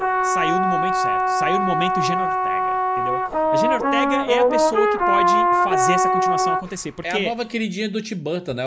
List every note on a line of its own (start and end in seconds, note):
0.00 3.31 F#4
3.33 3.80 D#4
3.82 4.26 C#4
4.26 4.49 B3
4.49 4.73 D#4
4.74 4.98 G#4
4.99 5.70 F4
5.70 6.64 F#4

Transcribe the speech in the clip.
saiu no momento certo. Saiu no momento Gena Ortega, entendeu? A Gena Ortega é a pessoa que pode fazer essa continuação acontecer. Porque. É a nova queridinha do Tim Burton, né?